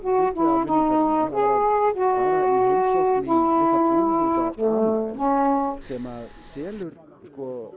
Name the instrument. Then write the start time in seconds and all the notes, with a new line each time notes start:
saxophone
0.00 F#4
0.33 E4
0.65 D#4
1.31 G#4
1.93 F#4
3.23 E4
4.54 A3
5.15 C#4